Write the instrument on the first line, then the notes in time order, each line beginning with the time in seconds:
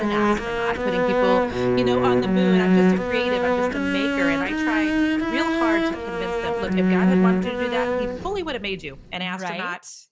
cello
0.00 G#3
0.38 A#3
0.76 B3
1.51 B2
2.23 F#3
2.97 B3
3.72 C#4
4.47 D#4
5.19 E4
5.93 A#3
6.68 F#3
7.42 B3